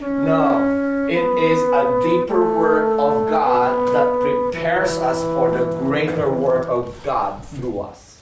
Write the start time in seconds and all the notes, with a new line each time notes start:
0.00 C#4
1.13 B3
2.28 A3
3.42 B3
4.52 E3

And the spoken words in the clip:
No, it is a deeper work of God that prepares us for the greater work of God through us.